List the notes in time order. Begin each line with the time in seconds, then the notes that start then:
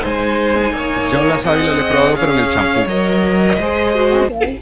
0.00 G#3 D#4 C5 G#5
0.72 A#3 C#5
1.43 C4 G#4 D#5 F#5
2.15 C#4 C#5 F5
2.85 F#3 A#4 D#5
3.58 G#3 G#4 C5
3.94 F#4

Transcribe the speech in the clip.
Yo la sábila la he probado, pero en el champú.